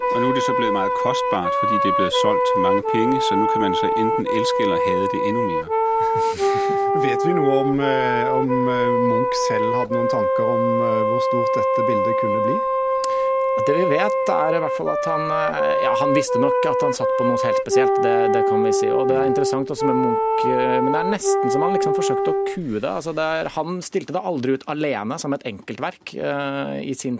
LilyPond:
\new Staff \with { instrumentName = "saxophone" } { \time 4/4 \tempo 4 = 85 b'2 cis''4 b'4 | a'2 b'2 | a'4 g'2 a'4 | b'2 c''2~ |
c''1~ | c''4 d''4 c''4 b'4 | c''4 g'2. | a'2 g'2 | }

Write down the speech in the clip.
Og nå er det så blevet meget kostbart, fordi det er blevet solgt til mange penge, så nå kan man så enten elske eller hade det endnu mer. Vet vi noe om, eh, om eh, Munch selv hadde noen tanker om eh, hvor stort dette bildet kunne bli? Det vi vet, er i hvert fall at han eh, ja, han visste nok at han satt på noe helt spesielt. Det, det, kan vi si. Og Det er interessant også med Munch, eh, men det er nesten som han liksom forsøkte å kue det. Altså det er, han stilte det aldri ut alene som et enkeltverk uh, i sin